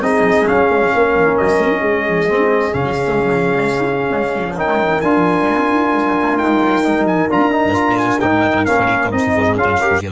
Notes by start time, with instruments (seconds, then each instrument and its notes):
0.00 tuba C4, trombone D#4, horn G#4, trumpet D#5
0.46 trombone C#4, tuba C#4, trumpet F5
0.94 tuba A#3, horn A#4
1.37 tuba F#3, trumpet D#5
1.81 tuba G#3, horn G#4
2.28 trombone C4
2.72 tuba C#3, trombone C#4, trumpet F5
4.09 tuba C#4
4.57 trombone D#4, horn A#4, trumpet G5
5.01 tuba D4, trombone F4, trumpet G#5
6.37 tuba D#4, trumpet G5
6.83 trombone D#4
7.06 trumpet G#5
7.29 tuba D4, trombone F4, trumpet A#5
7.51 trombone D#4
7.73 trombone F4
7.97 trumpet G#5
8.20 trombone D#4, tuba D#4, trumpet G5
8.65 tuba A#3, trombone C#4, trumpet F5
9.11 tuba C4, trombone D#4, trumpet D#5
9.34 horn G#4
9.55 tuba C#4, trombone F4, trumpet F5
9.79 trombone G4, horn A#4